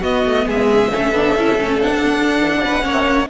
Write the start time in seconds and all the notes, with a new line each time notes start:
0.00 B3 F#4 D#5
0.25 A3
0.46 G#3 G#4 E5
0.91 A3 C#4 A4
1.11 B3 D4
1.36 C#4 E4
1.58 A3 C#4
1.81 D4 F#5
2.64 B4
2.81 A#3 C#4 C#5